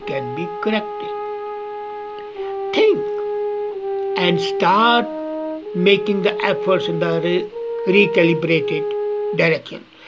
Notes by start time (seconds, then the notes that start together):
0.00 G#4
2.35 G4
2.80 G#4
3.72 G4
4.70 D#4
5.61 G#4
7.52 A#4
8.45 G#4